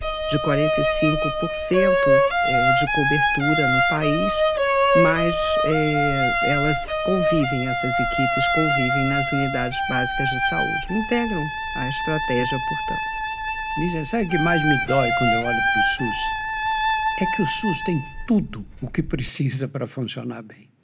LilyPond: \new Staff \with { instrumentName = "violin" } { \time 4/4 \tempo 4 = 105 dis''2. cis''4 | f''4 gis''4 f''4 dis''4 | cis''4 dis''4 f''2 | dis''4 f''2.~ |
f''4 g''2 a''4~ | a''1~ | a''4 g''4 f''4 g''4 | a''1 | }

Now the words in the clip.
de 45% é, de cobertura no país, mas é, elas convivem, essas equipes convivem nas unidades básicas de saúde, integram a estratégia, portanto. Misa, sabe o que mais me dói quando eu olho para o SUS? É que o SUS tem tudo o que precisa para funcionar bem.